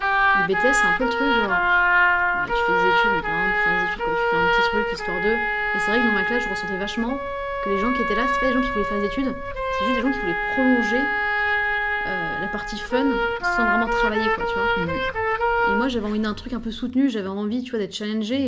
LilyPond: \new Staff \with { instrumentName = "oboe" } { \time 4/4 \tempo 4 = 121 g'4 gis'4 ais'4 f'4~ | f'4 ais'4. gis'4. | ais'2 gis'2~ | gis'2~ gis'16 cis''4.~ cis''16~ |
cis''2.~ cis''16 c''8.~ | c''16 gis'2.~ gis'8.~ | gis'2 ais'4 f'4 | ais'8 a'8 ais'4 c''8 a'8 ais'4 | }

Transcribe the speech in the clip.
Et le BTS, c'est un peu le truc genre, ouais, tu fais des études, mais par exemple, pour faire des études, quoi, tu fais un petit truc histoire d'eux. Et c'est vrai que dans ma classe, je ressentais vachement que les gens qui étaient là, c'est pas des gens qui voulaient faire des études, c'est juste des gens qui voulaient prolonger euh, la partie fun sans vraiment travailler, quoi, tu vois. Mm. Et moi, j'avais envie d'un truc un peu soutenu, j'avais envie, tu vois, d'être challengée,